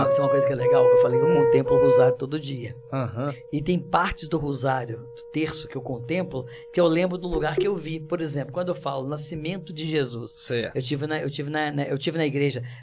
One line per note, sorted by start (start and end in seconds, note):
0.00 0.54 C#5
0.59 1.10 B4
1.10 1.64 A#4
1.65 2.19 B4
2.19 10.70 A#4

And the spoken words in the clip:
uma, tem uma coisa que é legal. Eu falei que eu Hum. contemplo o rosário todo dia. Aham. E tem partes do rosário, do terço que eu contemplo, que eu lembro do lugar que eu vi. Por exemplo, quando eu falo nascimento de Jesus. Certo. Eu tive na, eu tive na, na- eu tive na igreja.